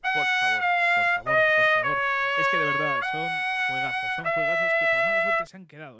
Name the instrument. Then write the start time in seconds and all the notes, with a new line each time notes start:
trumpet
0.03 F#5
0.60 F5
1.26 D#5
1.83 C#5
3.01 F#5
4.24 E5